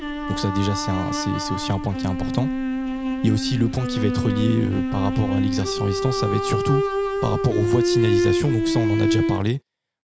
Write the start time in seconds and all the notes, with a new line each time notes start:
0.00 D4
1.91 C4
3.77 B3
4.71 C4
5.63 G4
7.50 F4
8.45 E4